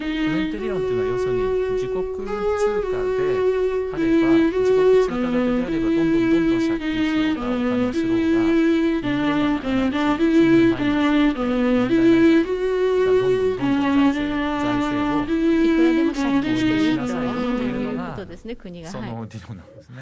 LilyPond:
\new Staff \with { instrumentName = "viola" } { \time 4/4 \tempo 4 = 106 dis'4 fis'2. | gis'4 fis'2 e'4 | fis'4 b4 e'2 | dis'4 b4 e'2 |
d'4 c'8 d'8 e'4 d'4 | b4 e'4 fis'2 | cis'4 d'2 e'4~ | e'8 cis'8 dis'4 b2 | }